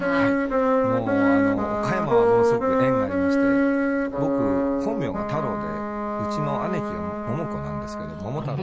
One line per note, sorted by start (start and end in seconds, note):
0.00 0.49 C#4
0.49 1.00 C4
1.05 1.56 C#4
1.56 2.07 G#3
2.08 2.59 A#3
2.59 3.07 C4
3.07 4.10 C#4
4.11 5.12 C#3
5.12 8.46 G#3